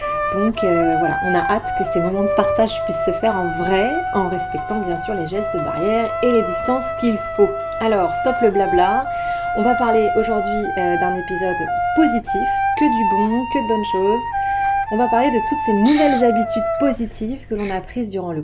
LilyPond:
\new Staff \with { instrumentName = "flute" } { \time 4/4 \tempo 4 = 113 d''4 e''8 fis''8 g''4 fis''8 e''8 | d''4 e''4 fis''2~ | fis''2 e''2~ | e''2. f''4 |
g''4 f''2. | g''4 gis''4 f''4 g''4 | a''4 ais''2 g''4 | a''2 g''8 f''8 e''4 | }